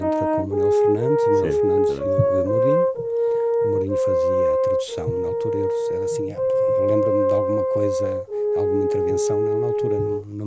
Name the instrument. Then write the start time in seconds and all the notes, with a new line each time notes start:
horn
0.00 D#4
0.50 G#4
0.98 A#4
1.45 G#4
1.97 C#5
2.45 C5
2.95 A#4
3.88 C5
4.88 A#4
6.34 C5
8.28 G#4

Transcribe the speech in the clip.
entra com o Manuel Fernandes, o Manuel Sim, Fernandes e o, e o Mourinho o Mourinho fazia a tradução. Na altura eu era assim, ah, eu lembro-me de alguma coisa, alguma intervenção. Não, na altura não, não